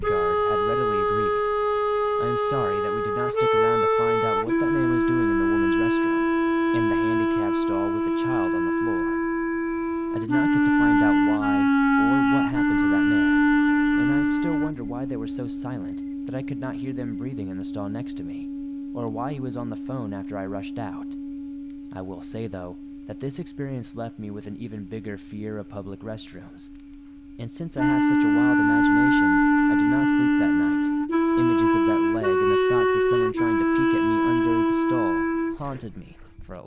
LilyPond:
\new Staff \with { instrumentName = "clarinet" } { \time 4/4 \tempo 4 = 54 gis'2. a'4 | e'1~ | e'4~ e'16 d'4 cis'4 d'8.~ | d'4~ d'16 cis'2~ cis'8.~ |
cis'1~ | cis'1~ | cis'4 d'2. | e'4 fis'4 e'2 | }